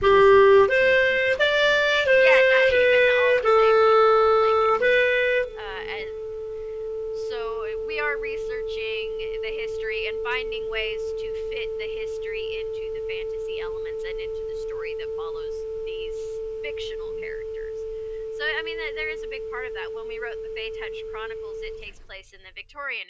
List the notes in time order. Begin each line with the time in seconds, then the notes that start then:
0.02 G4
0.68 C5
1.38 D5
2.06 C5
2.71 B4
3.43 A4
4.80 B4
5.45 A4